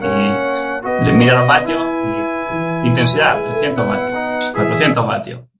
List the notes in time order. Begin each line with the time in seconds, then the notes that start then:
0.00 A#3 C#4 C#5 F#5
0.82 B3 F#4 B4 D#5
1.64 E4 G#5
2.50 E3
3.11 F#3
3.31 G#3
3.51 A3
3.74 B3 F#5
4.14 D#4
4.53 E3 G#4 E5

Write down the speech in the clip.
Y le mira los vatios y intensidad, 300 vatios, 400 vatios,